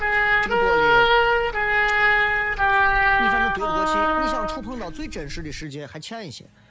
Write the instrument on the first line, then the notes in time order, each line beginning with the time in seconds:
oboe
0.00 G#4
0.49 A#4
1.53 G#4
2.57 G4
3.58 D#4